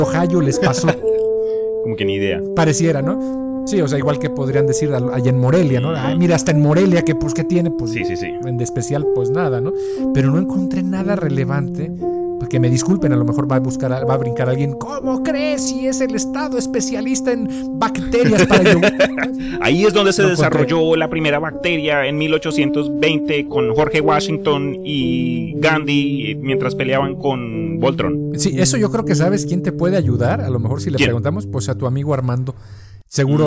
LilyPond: \new Staff \with { instrumentName = "tuba" } { \time 4/4 \tempo 4 = 60 c'8 b8 a4 g4 c'4 | b8 a8 b4 c'8 d'8 e'4 | f'4 g'4 c'4 f4 | f'8 e'8 d'8 c'8 ais4 c'4~ |
c'2.~ c'8 f'8~ | f'8 b4 cis'4 d'4 a8 | g8 fis8 e8 d4 g8 fis8 e8 | d8 c8 d4 g,2 | }